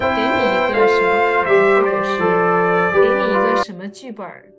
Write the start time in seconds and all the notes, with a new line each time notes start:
0.00 C4 E4 C5 G5
0.39 B3
0.73 A3 F4 F5
1.45 G3 G4 E5
1.85 D5
2.18 F3 A4
2.92 G3 G4 B4
3.33 F4